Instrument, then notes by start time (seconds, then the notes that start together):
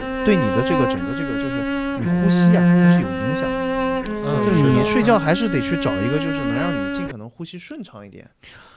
cello
0.00 C4
0.98 C#4
2.03 F3
3.02 C4
4.05 G#3
5.05 C#4